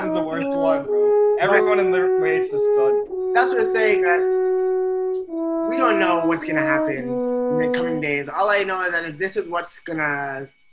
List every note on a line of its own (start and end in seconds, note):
0.00 0.28 D#4
0.30 0.84 C#4
0.84 1.39 G#4
1.39 2.48 F#4
2.48 3.04 G#4
3.09 5.27 F#4
5.27 6.38 E4
6.40 6.95 D#4
6.96 8.07 B3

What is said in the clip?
sun's the worst one, bro. Everyone in Liverpool hates the sun. That's what I'm saying. That we don't know what's gonna happen in the coming days. All I know is that if this is what's gonna